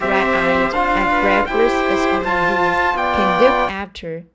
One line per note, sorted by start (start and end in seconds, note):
0.00 0.71 C4
0.00 0.73 G4
0.00 1.09 C5
0.00 0.72 E5
0.71 1.45 D4
0.71 1.49 F4
0.71 1.46 F5
1.09 1.46 B4
1.46 2.22 E4
1.46 2.23 G4
1.46 2.97 C5
1.46 2.20 G5
2.24 2.94 F4
2.24 3.69 F4
2.24 2.97 A5
2.94 3.68 B3
2.94 3.69 D5
2.94 3.69 G5